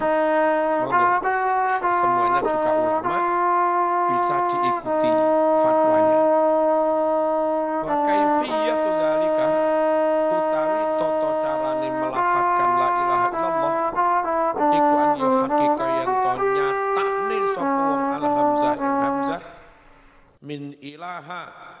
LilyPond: \new Staff \with { instrumentName = "trombone" } { \time 4/4 \tempo 4 = 99 dis'4. f'8 fis'4 f'4 | dis'4 f'2. | dis'1~ | dis'4 d'4 dis'2~ |
dis'1 | f'2 e'4 f'8 e'8 | d'4 c'8 d'8 e'8 fis'8 g'4~ | g'4 cis'4 d'4 cis'4 | }